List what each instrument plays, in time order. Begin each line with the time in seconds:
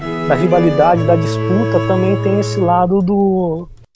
0.00 tuba E3, viola B3, violin G#4 E5
0.50 violin D5
0.93 tuba A2, viola A3, violin E4 C#5
1.91 viola G#3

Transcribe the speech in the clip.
da rivalidade, da disputa, também tem esse lado do